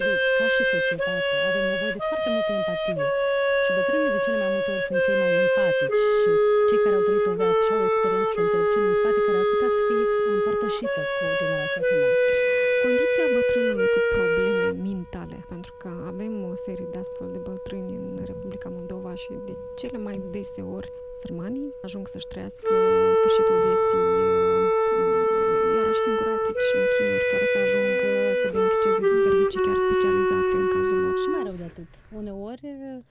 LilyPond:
\new Staff \with { instrumentName = "clarinet" } { \time 4/4 \tempo 4 = 61 c''4 cis''4 dis''4 cis''4~ | cis''4 c''4 gis'4. a'8~ | a'8 gis'2~ gis'8 cis''4 | b'2 ais'4 b'4~ |
b'1~ | b'2. a'4~ | a'2. b'4~ | b'4 a'8 g'8 fis'2 | }